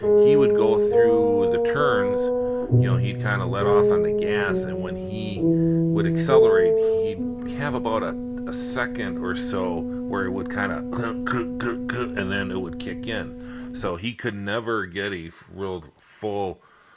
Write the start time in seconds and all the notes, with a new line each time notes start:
0.01 G#3
0.90 A#3
1.77 B3
2.71 B2
3.59 G#3
4.47 F#3
5.38 E3
6.28 A3
7.17 B3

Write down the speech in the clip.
he would go through the turns, you know, he'd kind of let off on the gas, and when he would accelerate, he'd have about a, a second or so where it would kind of, and then it would kick in. So he could never get a real full